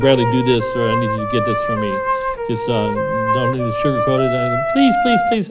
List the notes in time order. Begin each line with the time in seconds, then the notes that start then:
0.00 A#4
0.58 C5
1.17 D5
1.76 C5
2.36 A#4
2.95 C5
3.58 D5
4.17 E5
4.76 F5